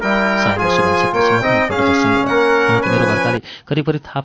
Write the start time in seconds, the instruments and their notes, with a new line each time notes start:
0.00 bassoon G3, trombone E4, trumpet A#4, violin G5
0.56 bassoon F3, trombone F4, trumpet G#4, violin G#5
1.12 bassoon A#3, trumpet C#5, violin G5
1.40 bassoon C4, trombone D#4, trumpet D#5
1.68 trombone C#4, bassoon C#4, trumpet G#4, violin F5
2.25 bassoon A#3, trumpet A#4, violin F#5
2.81 bassoon F3, trumpet B4, violin G#5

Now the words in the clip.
सायाले यसो भनिसकेपछि म पनि एकपल्ट जससँग भएँ। हुन त मेरो घरकाले करिब करिब थाहा